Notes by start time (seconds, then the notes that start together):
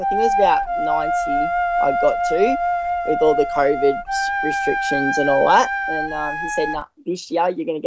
0.00 G5
0.65 F5
4.05 G5
6.07 G#5